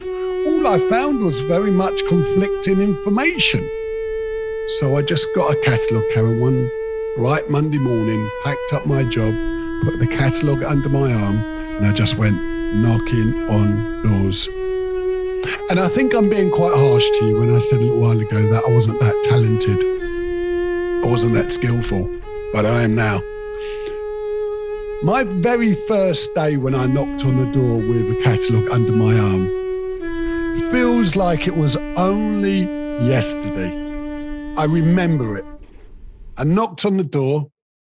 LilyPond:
\new Staff \with { instrumentName = "viola" } { \time 4/4 \tempo 4 = 54 fis'4 g'2 a'4~ | a'2. b'4 | e'2 dis'4 e'4~ | e'4 fis'4 gis'2~ |
gis'8 a'8 gis'8 fis'8 f'2 | gis'1 | cis'4 fis'2 e'4 | d'1 | }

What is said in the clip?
all I found was very much conflicting information. So I just got a catalogue, Karen, one bright Monday morning, packed up my job, put the catalogue under my arm, and I just went knocking on doors. And I think I'm being quite harsh to you when I said a little while ago that I wasn't that talented. I wasn't that skillful, but I am now. My very first day when I knocked on the door with a catalogue under my arm feels like it was only yesterday. I remember it. I knocked on the door.